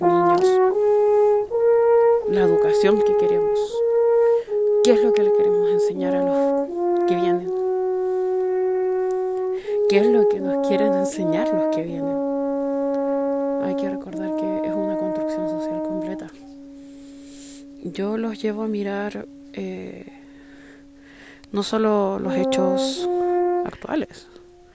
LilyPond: \new Staff \with { instrumentName = "horn" } { \time 4/4 \tempo 4 = 81 f'8 fis'8 gis'4 ais'4 gis'4~ | gis'4 ais'4 gis'2 | cis'4 f'4 fis'2~ | fis'4 gis'4 cis'4 dis'4 |
cis'2. dis'4~ | dis'2 cis'2~ | cis'1~ | cis'2 c'4 f'4 | }